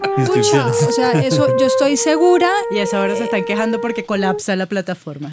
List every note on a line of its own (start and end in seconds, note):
0.00 0.29 G4
0.29 0.61 G#4
0.62 1.25 A#4
1.27 1.88 C5
1.88 4.09 A#4
4.09 4.41 G#4